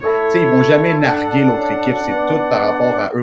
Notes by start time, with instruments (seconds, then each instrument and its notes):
0.00 tuba A3, trombone E4, horn A4, trumpet C#5
1.03 tuba D4, trombone D4, trumpet F#5
1.54 tuba C#4
2.07 tuba B3, horn D5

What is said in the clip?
Tu sais, ils vont jamais narguer l'autre équipe. C'est tout par rapport à eux.